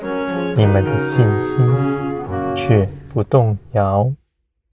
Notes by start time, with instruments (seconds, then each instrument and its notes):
0.00 double bass F#3, clarinet C#4 C#5, horn A#4
0.30 double bass F3, horn G#4
0.59 double bass D#3, clarinet D#4 B4, horn F#4
0.83 double bass C#3, clarinet A#4
1.13 double bass B2, clarinet G#4
1.69 double bass C#3, clarinet C#4
1.98 horn F4
2.14 clarinet B3
2.25 double bass F#2, clarinet A#3 F#4, horn C#4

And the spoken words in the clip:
你们的信心却不动摇。